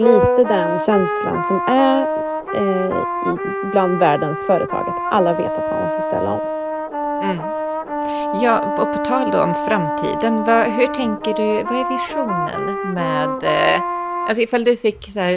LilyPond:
\new Staff \with { instrumentName = "trombone" } { \time 4/4 \tempo 4 = 134 b4 dis'4 gis'4 f'4 | dis'4. g'4 f'4 g'8~ | g'2~ g'8 f'4 dis'8~ | dis'2.~ dis'8 d'8~ |
d'8 dis'4 d'2~ d'8~ | d'1~ | d'4 dis'4 f'4 dis'8 f'8 | g'4 c'4 f'2 | }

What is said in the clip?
lite den känslan som är eh, i, bland världens företag. Att alla vet att man måste ställa om. Mm. Ja, och på tal då om framtiden. Vad, hur tänker du, vad är visionen med... Eh, alltså ifall du fick så här,